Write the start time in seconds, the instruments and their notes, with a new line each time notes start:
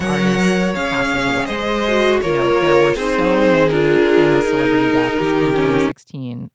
0.00 cello F#3, viola A#4, violin C#5 F#5
0.74 cello C#4, viola G#4, violin F5
1.46 cello G#3, violin C5 D#5
1.87 viola F#4
2.21 cello A#3, viola F4, violin A#4 C#5
2.95 cello C4, viola D#4, violin G#4 C5
3.68 cello D4, viola F4, violin A#4
4.44 cello D#4, viola D#4
5.18 cello D#3, violin G4
5.54 viola C#4